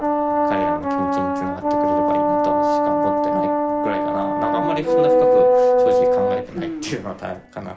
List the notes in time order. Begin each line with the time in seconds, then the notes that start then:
0.00 D4
0.80 C#4
1.59 D4
4.82 B3